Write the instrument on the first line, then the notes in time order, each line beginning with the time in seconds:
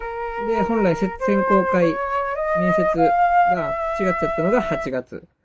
flute
0.00 A#4
1.19 C5
1.80 C#5
2.35 D#5
2.96 F5
3.55 E5